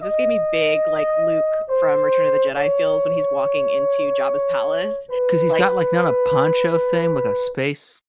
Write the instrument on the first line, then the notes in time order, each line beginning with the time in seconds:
horn
0.00 D#5
1.68 C5
2.53 C#5
5.09 B4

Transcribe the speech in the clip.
this gave me big like Luke from Return of the Jedi feels when he's walking into Jabba's palace Because he's Like- got like not a poncho thing, like a space